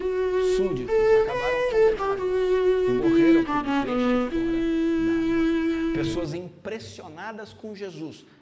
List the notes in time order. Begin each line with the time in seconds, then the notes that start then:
0.00 F#4
0.88 A4
1.29 B4
1.71 A4
1.98 G4
2.17 F#4
3.02 E4
3.46 D4
3.64 C#4
3.86 B3
4.31 E4